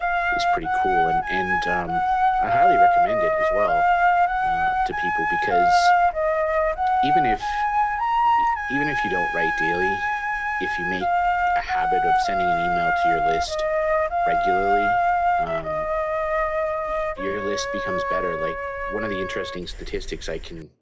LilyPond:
\new Staff \with { instrumentName = "flute" } { \time 4/4 \tempo 4 = 98 f''4 fis''4 gis''4 fis''4 | f''4 dis''4 f''4 fis''4 | gis''4 f''4 dis''4 fis''4 | gis''4 ais''4 gis''2~ |
gis''2 f''4 fis''4 | f''2 dis''4 f''4~ | f''4~ f''16 e''16 dis''2~ dis''8 | cis''1 | }